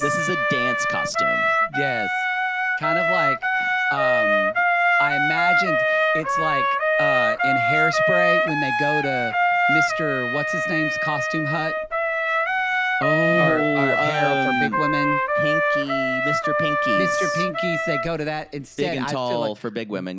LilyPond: \new Staff \with { instrumentName = "trumpet" } { \time 4/4 \tempo 4 = 106 d''2 e''4 fis''4~ | fis''4 e''4 fis''4 dis''4 | f''4 fis''8 f''8 dis''4 cis''4 | dis''4 f''4 dis''4 gis''4 |
fis''8 f''4 dis''2~ dis''8~ | dis''4 e''4 fis''4 dis''4 | e''4 g''4 c''4 d''4 | e''4 d''2 e''4 | }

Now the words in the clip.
this is a dance costume. Yes. Kind of like um I imagined it's like uh in hairspray when they go to Mr. what's his name's costume hut Oh, or, or apparel for big um, women. Pinky, Mr. Pinky, Mr. Pinky's, they go to that instead. big and I feel tall like- for big women.